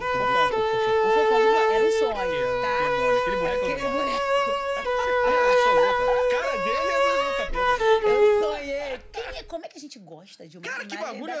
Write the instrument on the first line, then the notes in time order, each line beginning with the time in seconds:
violin
0.00 B4
0.51 A4
2.15 B4
3.79 C#5
4.85 B4
6.41 C#5
7.53 B4
7.79 A4
8.01 G#4